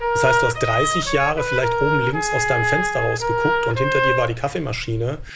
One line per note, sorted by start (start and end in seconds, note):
0.00 0.54 A#4
0.54 1.05 D#5
1.05 1.32 C#5
1.36 1.61 B4
1.61 2.13 A#4
2.13 3.20 G#4
3.20 3.73 A#4
3.75 4.29 C5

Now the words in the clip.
Das heißt, du hast 30 Jahre vielleicht oben links aus deinem Fenster rausgeguckt und hinter dir war die Kaffeemaschine